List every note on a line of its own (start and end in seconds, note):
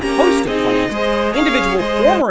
0.00 0.46 A#3
0.00 0.44 C#4
0.00 0.45 G4
0.00 0.45 A#5
0.46 0.89 C4
0.46 0.90 D#4
0.46 0.90 G#4
0.46 1.34 D#5
0.89 1.33 G#3
0.89 2.22 G#4
0.89 1.33 C5
1.33 1.78 C#4
1.33 1.77 C#5
1.33 1.78 F5
1.77 2.22 G#3
1.77 2.21 C5
1.77 2.22 D#5